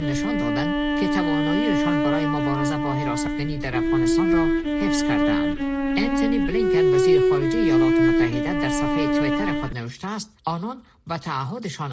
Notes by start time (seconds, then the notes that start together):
0.00 D4
3.73 E4
4.64 D4
5.57 C#4
6.49 F#4
7.40 E4
8.31 D4